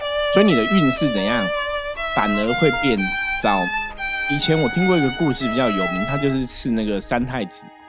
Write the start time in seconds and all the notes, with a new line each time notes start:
0.00 D5
0.49 E5
0.97 D5
1.96 E5
2.46 F5
2.97 G5
3.42 A5
3.97 G5
4.40 F#5
5.40 E5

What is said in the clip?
所以你的运势怎样？反而会变糟。以前我听过一个故事比较有名，他就是刺那个三太子。